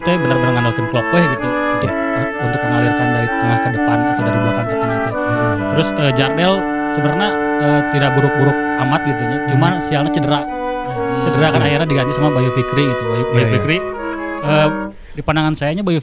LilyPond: <<
  \new Staff \with { instrumentName = "flute" } { \time 4/4 \tempo 4 = 129 b'2 cis''4 d''4 | e''4 fis''2 g''4 | fis''4 e''2 d''4 | e''2 fis''2~ |
fis''1~ | fis''1~ | fis''4. dis''2~ dis''8~ | dis''2 cis''2 | }
  \new Staff \with { instrumentName = "oboe" } { \time 4/4 gis'2 a'4 gis'4 | a'1~ | a'4 b'4 a'8 g'8 fis'4 | b'4 a'2.~ |
a'1~ | a'2~ a'8 b'4 cis''8~ | cis''4. b'2~ b'8~ | b'2 ais'8 gis'8 ais'4 | }
  \new Staff \with { instrumentName = "clarinet" } { \time 4/4 e'2. d'4 | e'4 d'2 e'4 | d'2 cis'4 d'4~ | d'4 cis'4 d'2~ |
d'1~ | d'2.~ d'8 cis'8~ | cis'4. fis'2~ fis'8~ | fis'4 gis'8 fis'8 e'4 dis'4 | }
  \new Staff \with { instrumentName = "bassoon" } { \time 4/4 e2 a4 b4 | cis'4 d'2 cis'4 | d'4 g4 a4 b8 a8 | g4 a4 d2~ |
d1~ | d4. d'4 b4 ais8~ | ais4. b2~ b8 | ais4 gis2 g4 | }
>>